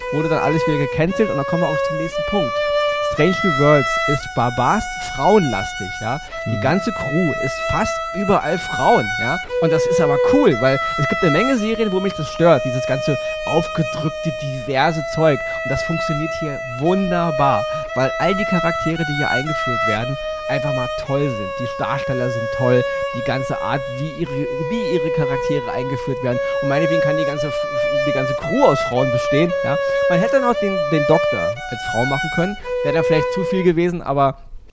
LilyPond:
\new Staff \with { instrumentName = "violin" } { \time 4/4 \tempo 4 = 57 b'4 cis''4 d''4 e''4 | fis''2 e''2 | fis''4 b'4 e''4 dis''4~ | dis''2 e''2 |
dis''4 e''4 fis''8 e''8 dis''4 | cis''2. b'4~ | b'4 cis''4 d''4 e''8 d''8 | cis''4 d''4 fis''4 b'4 | }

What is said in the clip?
Wurde dann alles wieder gecancelt und dann kommen wir auch zum nächsten Punkt. Strange New Worlds ist barbarst frauenlastig, ja. Die mhm. ganze Crew ist fast überall Frauen, ja. Und das ist aber cool, weil es gibt eine Menge Serien, wo mich das stört, dieses ganze aufgedrückte, diverse Zeug. Und das funktioniert hier wunderbar, weil all die Charaktere, die hier eingeführt werden, einfach mal toll sind. Die Darsteller sind toll, die ganze Art, wie ihre, wie ihre Charaktere eingeführt werden. Und meinetwegen kann die ganze, die ganze Crew aus Frauen bestehen. Ja? Man hätte noch den, den Doktor als Frau machen können. Wäre dann vielleicht zu viel gewesen, aber